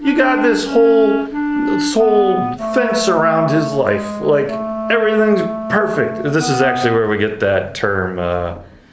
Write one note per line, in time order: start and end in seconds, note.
0.00 0.63 D4
0.63 1.27 C#4
1.31 1.95 D4
1.95 2.57 B3
2.57 3.83 A3
3.83 4.47 G#3
4.47 6.37 A3
6.37 7.01 B3